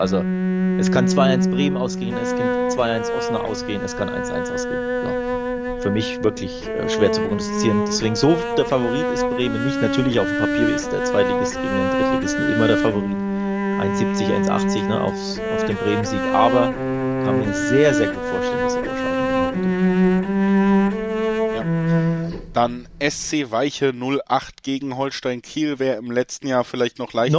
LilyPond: \new Staff \with { instrumentName = "cello" } { \time 4/4 \tempo 4 = 86 fis2. b4 | ais4 b2.~ | b4. a4 gis4 ais8~ | ais8 b4 cis'4 d'4 b8~ |
b8 c'4 d'4 g4.~ | g2 a8 ais8 c'4 | c4 d'4 b4 c'4 | fis4 g4 a4 e4 | }